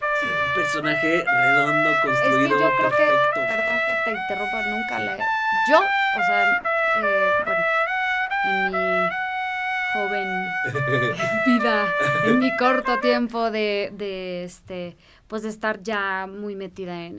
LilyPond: \new Staff \with { instrumentName = "trumpet" } { \time 4/4 \tempo 4 = 145 d''2 e''4 f''4 | e''4 d''4 c''4 d''4 | e''2 fis''2~ | fis''8 a''4. g''4 f''4 |
e''4 d''4 e''4 fis''4 | g''4 e''4 fis''2~ | fis''2 d''4 e''4 | d''2 e''8 d''8 c''8 d''8 | }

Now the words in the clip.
Un personaje redondo, Es construido, que yo creo perfecto. que, perdón carajo. que te interrumpa, nunca le... Yo, o sea, eh, bueno, en mi joven vida, en mi corto tiempo de, de, este, pues de estar ya muy metida en,